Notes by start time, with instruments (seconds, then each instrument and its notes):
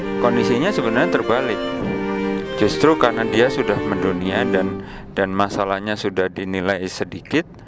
0.00 cello G3, viola D4, violin G4 A#4
0.61 cello A3, viola C4, violin F4 C5
1.22 viola A#3, cello A#3, violin D5
1.51 viola C4
1.81 cello G3, viola D4, violin G4 A#4
2.41 cello D#3, viola D#4, violin C5
2.72 violin A#4
3.02 cello C3, violin A4
3.59 cello D3, viola D4, violin F#4
3.93 viola C4
4.21 cello G2, viola B3, violin D4 G4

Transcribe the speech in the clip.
kondisinya sebenarnya terbalik. Justru karena dia sudah mendunia dan dan masalahnya sudah dinilai sedikit